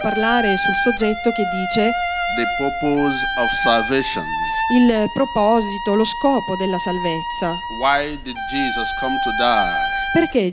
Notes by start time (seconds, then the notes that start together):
0.00 G5
1.00 F5
2.96 G5
3.92 A5
4.94 A#5
8.35 G5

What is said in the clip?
parlare sul soggetto che dice the purpose of salvation. il proposito, lo scopo della salvezza. Why did Jesus come to die? Perché